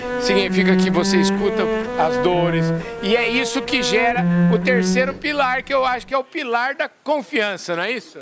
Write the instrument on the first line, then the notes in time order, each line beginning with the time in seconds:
cello
0.00 B3
0.48 F#3
0.96 G3
1.39 A3
1.85 B3
2.34 E3
2.82 A#3
3.67 B3
4.16 F3
4.63 F#3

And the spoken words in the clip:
significa que você escuta as dores, e é isso que gera o terceiro pilar, que eu acho que é o pilar da confiança, não é isso?